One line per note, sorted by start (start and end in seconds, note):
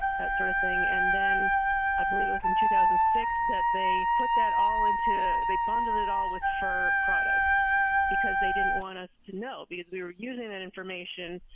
0.00 2.40 G5
2.42 3.21 A5
3.21 6.41 A#5
6.41 8.81 G5